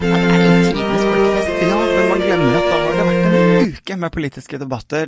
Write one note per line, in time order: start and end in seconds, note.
0.00 0.72 F3
0.00 0.74 C4
0.00 0.72 A4
0.00 0.74 F5
0.72 1.45 G3
0.72 1.45 G4
0.72 1.45 A#4
0.72 2.19 D#5
1.45 2.21 A3
1.45 3.28 F4
1.45 2.19 C5
2.19 2.92 A#3
2.19 3.29 A#4
2.19 2.91 D5
2.91 3.65 F3
2.91 3.64 C5
3.30 3.65 D#4
3.30 3.65 A4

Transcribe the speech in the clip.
Ja, det er jo tidenes folkefest. Ja, men man glemmer at da har det vært en uke med politiske debatter.